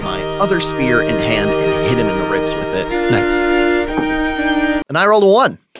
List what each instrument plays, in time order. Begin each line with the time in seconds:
0.00 cello D#3, viola G4, violin A#4 D#5
2.89 cello D4, viola F4, violin F5
3.87 viola D#4, cello D#4, violin G5
4.36 viola D4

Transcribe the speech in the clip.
my other spear in hand and hit him in the ribs with it. Nice. And I rolled a one.